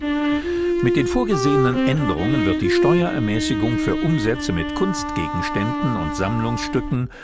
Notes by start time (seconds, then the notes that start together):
0.01 D4
0.43 F4
1.30 G4
1.72 C4
1.98 D4
2.17 D#4
2.61 F4
3.05 D#4
4.34 D4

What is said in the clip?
Mit den vorgesehenen Änderungen wird die Steuerermäßigung für Umsätze mit Kunstgegenständen und Sammlungsstücken